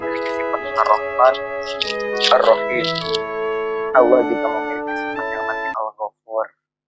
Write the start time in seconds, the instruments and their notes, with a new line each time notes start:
0.00 tuba E4, trombone G#4, horn B4, trumpet E5
0.61 tuba C#4, horn C#5
1.82 tuba G#3, horn B4, trumpet D#5
2.11 trombone F#4
2.43 trombone E4, trumpet E5
2.72 tuba E3
3.00 tuba A3, horn A4, trumpet C#5
3.93 tuba D4, trombone D4, trumpet F#5
4.86 trumpet G5
5.14 tuba C#4, trombone E4, trumpet A5